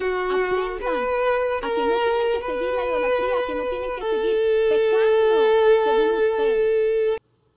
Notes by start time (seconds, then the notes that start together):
0.00 F#4
0.81 B4
1.61 A#4
2.41 B4
4.00 A4